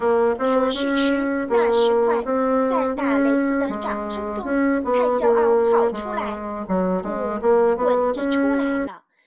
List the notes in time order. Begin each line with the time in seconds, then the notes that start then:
0.00 A#3
0.38 C4
0.73 C#4
1.49 A#3
2.24 C4
2.96 C#4
3.68 G#3
4.44 C#4
4.84 B3
5.21 A#3
5.91 G#3
6.68 F#3
7.02 G#3
7.41 A#3
7.76 B3
8.15 C#4